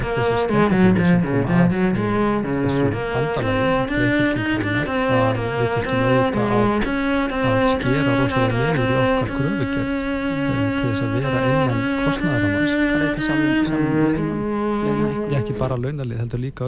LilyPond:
\new Staff \with { instrumentName = "cello" } { \time 4/4 \tempo 4 = 123 ais4 gis8 fis8 f8 cis8 f8 fis8 | gis4 cis4 ais4 c'4 | d'4 dis'8 d'8 c'4 ais4 | c'4 gis4 cis'4 c'4 |
cis'4 c'8 ais8 c'4 cis'4~ | cis'2. c'4 | cis'4 d'2 dis'4 | dis4 gis2. | }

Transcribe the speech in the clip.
öll þessi stjættafjölu sem koma að uh, þessu bandalagi, breyðfylkingarinnar að við þurftum auðvitað að, að skera rosalega niður í okkar kröfugerð uh, til þess að vera innan kostnæðaramans hvað lauta sjálfum, sjálfum laununum launahækkun ekki bara launalið, heldur líka